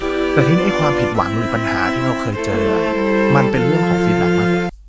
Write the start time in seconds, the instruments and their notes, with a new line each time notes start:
0.00 cello B3, viola E4, violin G4 D5
0.56 viola D4, violin F4
1.14 cello C4, viola C4, violin E4 E5
2.32 cello A3, viola E4, violin A4 C5
2.95 cello G3
3.52 cello F3, viola F4, violin F5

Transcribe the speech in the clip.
แต่ทีนี้ไอ้ความผิดหวังหรือปัญหาที่เราเคยเจออะ มันเป็นเรื่องของ feedback มากกว่า